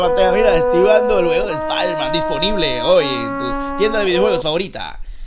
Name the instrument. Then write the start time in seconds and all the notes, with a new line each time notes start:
trombone
0.01 B3
1.48 D#4
2.97 C#4
4.09 B3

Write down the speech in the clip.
pantalla. Mira, estoy jugando el juego de Spider-Man disponible hoy en tu tienda de videojuegos favorita.